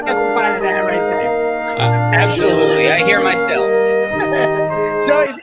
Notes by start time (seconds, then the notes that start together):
0.00 G#3 D4 A#4 F5
0.59 G3 D#4 D#5
0.88 G#3 F5
1.21 A#3
1.77 A#2 D4
2.07 G#4
2.36 D#3 A#3 G4 D#5
2.95 A#3 C#4 A#4 F5
3.53 G3 A#3 D#5
4.10 D#3 D#4 G4
4.69 G#3 G#4 C5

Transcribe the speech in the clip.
testify to that right there. Absolutely, I hear myself. so as,